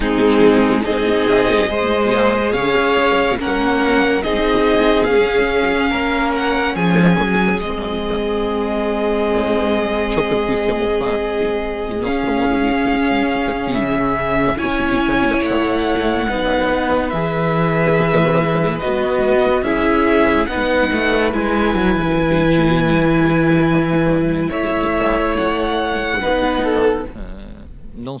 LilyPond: <<
  \new Staff \with { instrumentName = "violin" } { \time 4/4 \tempo 4 = 71 gis'4 dis''2 f''4 | fis''4 dis''4 f''4. fis''8 | gis''4 dis''2.~ | dis''2~ dis''16 f''4.~ f''16~ |
f''16 e''4 gis''4 fis''4.~ fis''16~ | fis''16 e''2 dis''4 e''8.~ | e''16 fis''4 gis''2~ gis''8.~ | gis''4 e''4 fis''2 | }
  \new Staff \with { instrumentName = "violin" } { \time 4/4 dis'4 gis'4 c''4 cis''4 | ais'4 gis'2 ais'4 | gis'1~ | gis'1~ |
gis'4~ gis'16 cis''2 b'8.~ | b'2.~ b'16 gis'8.~ | gis'16 b'2.~ b'8.~ | b'4 cis''2 b'8 a'8 | }
  \new Staff \with { instrumentName = "viola" } { \time 4/4 c'4 dis'4 gis'2 | cis'4 dis'4 cis'2~ | cis'4 c'2.~ | c'2~ c'16 cis'4.~ cis'16~ |
cis'4~ cis'16 e'2 dis'8.~ | dis'16 gis'2 fis'4 e'8.~ | e'16 dis'4 e'2~ e'8.~ | e'2. dis'4 | }
  \new Staff \with { instrumentName = "cello" } { \time 4/4 gis4 c'4 gis4 cis'4 | ais4 c'4 cis'4 ais4 | f8 fis8 gis2.~ | gis2~ gis16 cis'4.~ cis'16~ |
cis'16 cis4 cis'4 a4 b8.~ | b16 e2 b4 cis'8.~ | cis'16 b8 a8 gis8 fis16 e2~ | e4 a2 b4 | }
>>